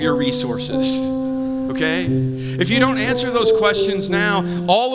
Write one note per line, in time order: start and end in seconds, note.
0.00 0.67 B3
0.70 2.05 C4
2.06 2.71 C3
2.71 3.05 C4
3.06 3.40 B3
3.41 3.74 A3
3.74 4.08 G3
4.08 4.73 F3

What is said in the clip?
your resources. Okay? If you don't answer those questions now, all